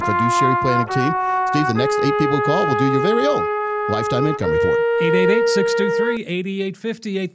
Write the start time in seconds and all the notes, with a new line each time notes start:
0.00 F4
0.88 F#4
1.75 G#4
4.42 A#4